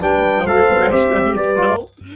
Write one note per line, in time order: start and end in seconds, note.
0.00 0.45 G3
0.00 0.44 D4
0.00 0.44 B4
0.00 0.46 G5
0.44 0.68 A3
0.44 0.90 A4
0.44 1.32 C5
0.44 0.90 F5
0.68 0.90 B3
0.90 1.35 C4
0.90 1.56 G4
0.90 1.35 E5
1.35 1.76 G3
1.35 1.76 B4
1.35 1.76 D5
1.56 1.76 F4